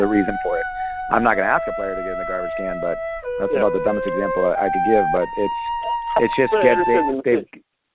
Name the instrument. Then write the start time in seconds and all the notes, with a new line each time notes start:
flute
0.00 F#5
1.31 E5
3.23 B4
3.86 C5
4.53 G5
5.18 A#5
6.46 A5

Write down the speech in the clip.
a reason for it. I'm not going to ask a player to get in the garbage can, but that's yeah. about the dumbest example I, I could give. But it's it's just get they, they